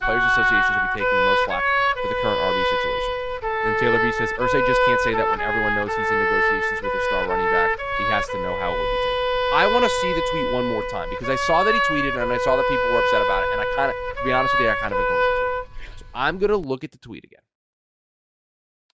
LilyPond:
\new Staff \with { instrumentName = "oboe" } { \time 4/4 \tempo 4 = 123 fis'2 b'4 cis''4 | b'2. a'4~ | a'4 b'4. a'8 gis'4 | a'2 b'4 a'4 |
cis''4 b'2.~ | b'2. cis''4~ | cis''4 b'2.~ | b'4 cis''4. b'4. | }